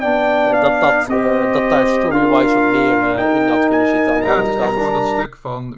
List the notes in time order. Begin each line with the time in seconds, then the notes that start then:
0.00 B3 D4 D5 G5
0.53 F5
1.07 C4 G4 C5 D#5
2.09 D4 F4 A#4 F5
3.16 D#4 G5
3.71 G#5
4.21 G3 A#5
4.75 D4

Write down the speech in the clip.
Eh, dat, dat, eh, dat daar story-wise wat meer eh, in had kunnen zitten. Aan de Ja, het is echt gewoon dat stuk van.